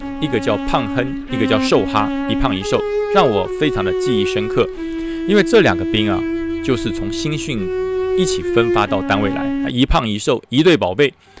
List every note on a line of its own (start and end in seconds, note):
0.00 1.27 C#4
1.28 1.71 C4
1.72 2.58 C#4
2.60 3.44 G#4
3.44 4.74 F#4
4.76 7.57 E4
7.57 8.41 F#4
8.41 8.84 F4
8.86 9.70 C#4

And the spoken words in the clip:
一个叫胖亨，一个叫瘦哈，一胖一瘦，让我非常的记忆深刻。因为这两个兵啊，就是从新训一起分发到单位来啊，一胖一瘦，一对宝贝。